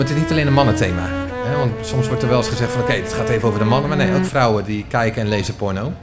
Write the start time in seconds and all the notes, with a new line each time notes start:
0.00 E4
0.40 D#4
0.87 C#4
1.28 B3
1.69 A3
2.53 B3
2.97 A3
3.42 G#3
3.86 F#3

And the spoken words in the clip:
Het is niet alleen een mannenthema. Hè? Want soms wordt er wel eens gezegd van oké, het gaat even over de mannen. Maar nee, ook vrouwen die kijken en lezen porno.